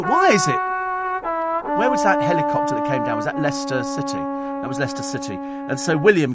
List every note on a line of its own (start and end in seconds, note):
0.03 1.23 F#4
1.23 1.64 E4
1.65 3.29 D4
3.29 6.13 C#4